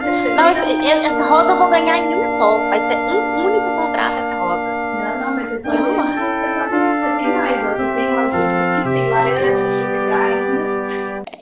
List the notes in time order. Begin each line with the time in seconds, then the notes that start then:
0.00 D4 F4 A#4 F5
0.54 D#4 G5
1.04 A#3 D4 F5
5.63 D4 D#4 G5
6.15 C#4 E4 A4
6.68 D4 F4 F5
6.96 D4
7.22 B3 G4
7.77 C4 E5
8.31 F3 A4 F5
8.84 C3 G4 E5
9.37 G3 B3 D5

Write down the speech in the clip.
Não, essa rosa eu vou ganhar em um só. Vai ser um único contrato essa rosa. Não, não, mas você pode. Você pode. Você tem mais, ó. Você tem o azulzinho, tem laranja pra você pegar ainda.